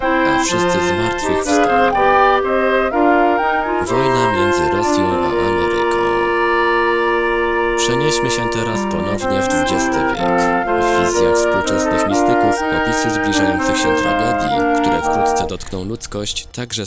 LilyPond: <<
  \new Staff \with { instrumentName = "flute" } { \time 4/4 \tempo 4 = 124 g''4 a''2 f''4 | g''4 dis''4 f''4 g''8 gis''8 | ais''4 a''2 ais''4~ | ais''1~ |
ais''2. g''4~ | g''4 f''2 d''4 | dis''4 f''4 g''2~ | g''4 f''2 g''4 | }
  \new Staff \with { instrumentName = "oboe" } { \time 4/4 c''2. b'8 c''8 | d''4 c''4 ais'2 | c''2 d''2~ | d''1~ |
d''2. c''4~ | c''8 ais'8 a'4 c''4 ais'4~ | ais'8 a'8 ais'2. | c''2 ais'2 | }
  \new Staff \with { instrumentName = "clarinet" } { \time 4/4 e'4 f'4. g'8 gis'4 | g'2 f'4 dis'8 f'8 | g'4 f'2.~ | f'1~ |
f'2.~ f'8 d'8 | e'4 c'4 f'2 | dis'4 f'4 dis'2~ | dis'2 d'4 ais4 | }
  \new Staff \with { instrumentName = "bassoon" } { \time 4/4 c'4 f4 f'8 dis'8 d'8 c'8 | b4 c'4 d'4 dis'4 | e'4 f'4 d'8 c'8 ais4~ | ais1~ |
ais2 g4 c'4 | c4 f4 a4 ais4 | c'4 d'4 dis'4. d'8 | c'8 ais8 gis4 ais4 dis4 | }
>>